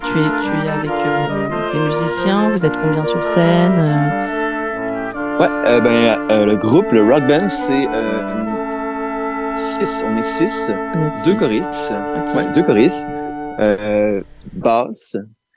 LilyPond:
<<
  \new Staff \with { instrumentName = "flute" } { \time 4/4 \tempo 4 = 140 ais'2 f''4 dis''4 | d''4 c''4 ais'4 d''4 | e''4 f''4 e''2 | d''2.~ d''8. e''16~ |
e''8. fis''2 e''4~ e''16~ | e''1~ | e''2. fis''4~ | fis''1 | }
  \new Staff \with { instrumentName = "oboe" } { \time 4/4 f'4 g'8 a'8 ais'4. c''8~ | c''8 ais'4 a'8 f'4 ais'4~ | ais'4 a'2~ a'8 g'8 | f'2.~ f'8. a'16~ |
a'4.~ a'16 b'2 a'16~ | a'1~ | a'1~ | a'1 | }
  \new Staff \with { instrumentName = "clarinet" } { \time 4/4 d'4. dis'8 f'4 g'8 f'8~ | f'2 d'4 f'4 | g'4 cis'8 d'4. cis'4 | d'2.~ d'8. cis'16~ |
cis'8. d'2. cis'16~ | cis'1~ | cis'2. d'4~ | d'1 | }
  \new Staff \with { instrumentName = "bassoon" } { \time 4/4 ais8 a8 g4 d4 g8 a8 | ais4 f4 ais,4 ais8 a8 | g4 a8 g8 a4 a,4 | d2.~ d8. a16~ |
a8. d'8 cis'8 b8 a8 g4 a16~ | a1~ | a2. d4~ | d1 | }
>>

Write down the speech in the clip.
Tu es, tu es avec euh, des musiciens, vous êtes combien sur scène Ouais, euh, ben, euh, le groupe, le rock band, c'est six. On est six. Vous êtes Deux six. choristes. Ok. Ouais, deux choristes. Basse,